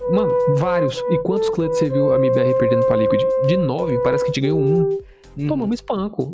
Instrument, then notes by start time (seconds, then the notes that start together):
horn
0.00 B4
0.62 C5
0.94 B4
1.27 A4
1.59 B4
1.89 C5
3.75 B4
4.41 G4